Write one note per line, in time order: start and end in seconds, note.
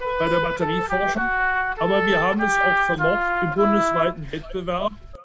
0.00 0.59 B4
0.59 0.89 A4
0.89 1.16 G4
1.16 1.75 F#4
1.76 2.36 A4
2.38 2.97 G4
2.97 3.56 F4
3.56 4.15 E4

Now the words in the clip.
bei der Batterieforschung. Aber wir haben es auch vermocht, im bundesweiten Wettbewerb